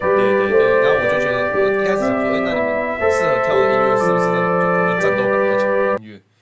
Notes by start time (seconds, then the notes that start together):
0.00 G3 G4 B4 D5
0.49 A3 C5
1.00 B3 D5
1.53 G3
1.99 C4 E5
2.49 B3 E4
3.00 A3 A4 C5
3.51 G3
3.98 F3 D5
4.97 G3 G4 B4